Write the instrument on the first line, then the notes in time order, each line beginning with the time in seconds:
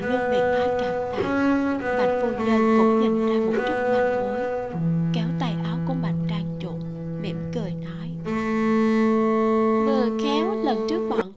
double bass
0.00 B3
1.20 C#4
1.80 B3
2.37 A3
3.56 B3
4.73 E3
8.25 A3